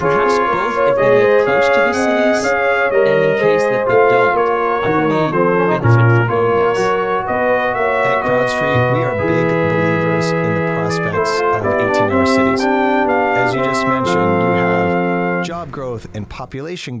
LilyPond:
<<
  \new Staff \with { instrumentName = "trumpet" } { \time 4/4 \tempo 4 = 124 cis''2 dis''4 f''4 | fis''4 f''4 dis''2 | f''4 cis''2 c''4 | ais'4 cis''2 dis''4 |
e''4 dis''4. e''4.~ | e''2~ e''8 d''8 c''4 | d''4 e''4 g''4 f''4 | e''4 f''2. | }
  \new Staff \with { instrumentName = "horn" } { \time 4/4 gis'4 ais'8 cis''4 c''8 cis''4 | dis''4 cis''2 c''4~ | c''4 ais'2 a'4 | f'4 ais'2 b'4 |
cis''4 b'2.~ | b'2. a'4 | g'1~ | g'4 a'2. | }
  \new Staff \with { instrumentName = "trombone" } { \time 4/4 f'2 gis'2~ | gis'2 ais'4 gis'4 | f'2 fis'8 dis'8 c'8 cis'16 dis'16 | cis'4 f'4 fis'2~ |
fis'2. gis'4~ | gis'2. e'8 f'8 | e'8 d'8 c'4 d'2 | c'1 | }
  \new Staff \with { instrumentName = "tuba" } { \time 4/4 cis'8 c'8 ais4 gis4 cis'4 | c'4 cis'4 g4 gis4 | a4 ais4 dis4 f4 | ais,4 ais4 fis4 b4 |
ais4 b4 b,4 e4~ | e2. a4 | b4 c'2 b4 | c'4 f2. | }
>>